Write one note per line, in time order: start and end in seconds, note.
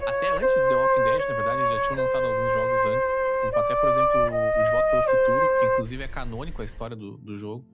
0.00 0.39 C#5
0.41 1.18 C5
1.18 1.96 C#5
1.96 3.52 C5
3.52 4.30 D5
4.30 5.06 D#5
5.06 5.84 C5